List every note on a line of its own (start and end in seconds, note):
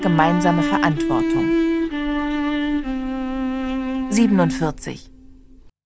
0.00 0.94 D4
0.96 1.90 E4
1.90 2.82 D4
2.82 4.70 C4